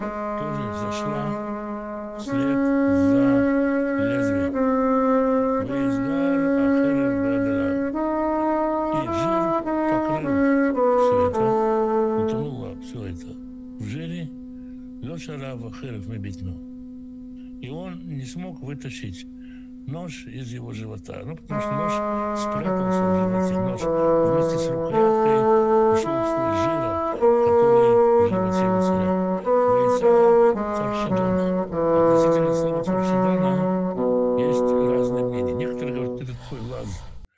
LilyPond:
\new Staff \with { instrumentName = "bassoon" } { \time 4/4 \tempo 4 = 53 gis2 cis'2 | c'4 cis'2 dis'4 | e'8 dis'8 cis'8 b8 a4 b4~ | b1~ |
b2. gis4 | fis4 e4 a4 e'4 | ais4 fis4 b8 ais8 gis8 fis8 | e4 fis4 b,2 | }